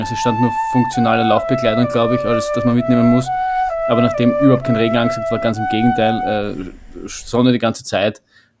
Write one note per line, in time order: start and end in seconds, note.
0.00 0.91 A5
0.91 1.37 F#5
1.37 1.82 E5
1.82 2.74 D5
2.76 3.22 E5
3.23 3.69 F#5
3.69 4.13 E5
4.13 4.59 D5
4.60 5.52 E5
5.53 6.45 F#5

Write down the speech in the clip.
Also es stand nur funktionale Laufbekleidung, glaube ich, als dass man mitnehmen muss. Aber nachdem überhaupt kein Regen angesagt war, ganz im Gegenteil, äh, Sonne die ganze Zeit,